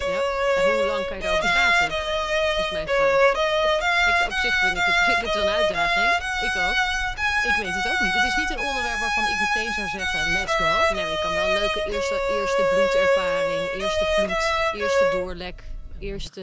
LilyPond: \new Staff \with { instrumentName = "violin" } { \time 4/4 \tempo 4 = 126 cis''2~ cis''8 dis''8 f''4 | dis''2 cis''4 dis''4 | f''4 fis''4 f''4 dis''4 | f''4 fis''2 gis''4 |
fis''2 gis''2~ | gis''4 fis''4 e''4 dis''4~ | dis''4 cis''2.~ | cis''4 dis''4 e''4 cis''4 | }